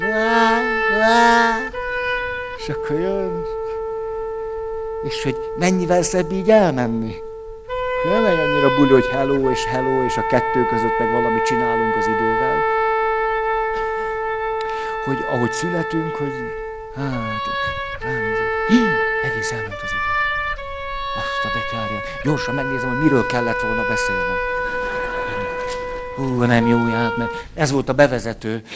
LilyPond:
\new Staff \with { instrumentName = "oboe" } { \time 4/4 \tempo 4 = 70 a'2 b'4 a'4~ | a'1~ | a'4 b'2 a'4~ | a'1~ |
a'1 | cis''4 a'2 d''4 | cis''2 b'2~ | b'2. ais'4 | }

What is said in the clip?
vá, vá, és akkor jön, és hogy mennyivel szebb így elmenni. Nem egy annyira buli, hogy hello és hello, és a kettő között meg valamit csinálunk az idővel. Hogy ahogy születünk, hogy hát ránézünk, egész elment az idő. Azt a betyárját. Gyorsan megnézem, hogy miről kellett volna beszélnem. Hú, nem jó ját, mert ez volt a bevezető.